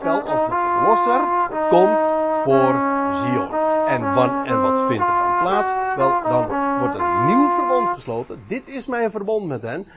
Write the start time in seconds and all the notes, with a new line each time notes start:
0.00 C#4
0.26 D#4
0.50 F4
1.51 D#4
2.49 C#4
3.52 D#4
4.00 C#4
4.46 C4
4.98 F4
5.50 F#4
5.99 F4
6.23 D#4
6.50 C#4
6.98 F4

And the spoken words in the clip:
Wel, als de verlosser komt voor Zion. En, wan, en wat vindt er dan plaats? Wel, dan wordt er een nieuw verbond gesloten. Dit is mijn verbond met hen.